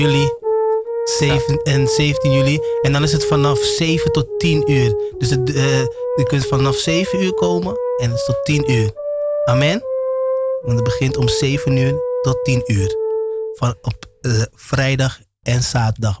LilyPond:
\new Staff \with { instrumentName = "horn" } { \time 4/4 \tempo 4 = 141 ais'4 a'4 ais'2 | a'4 c''4 ais'4 gis'4~ | gis'4 ais'4 gis'2 | fis'4 ais'4 b'4 gis'4 |
cis''8 b'8 a'4 b'4 cis''4 | a'4 d''2 c''4~ | c''4 b'4 a'4 b'4~ | b'2 a'2 | }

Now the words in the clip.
juli. 7, en 17 juli. En dan is het vanaf 7 tot 10 uur. Dus het, eh, je kunt vanaf 7 uur komen en het is tot 10 uur. Amen. Want het begint om 7 uur tot 10 uur. Van op eh, vrijdag en zaterdag.